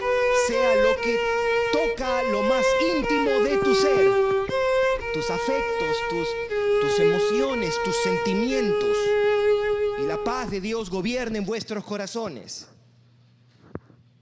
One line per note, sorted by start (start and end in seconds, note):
0.00 0.50 B4
0.51 0.96 C5
0.96 1.96 A#4
2.02 3.02 C5
3.02 3.26 A#4
3.26 3.49 G#4
3.49 4.48 G4
4.48 4.98 C5
5.00 6.48 A#4
6.48 7.48 G#4
7.49 8.48 A#4
8.48 10.48 G#4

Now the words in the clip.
sea lo que toca lo más íntimo de tu ser, tus afectos, tus, tus emociones, tus sentimientos. Y la paz de Dios gobierne en vuestros corazones.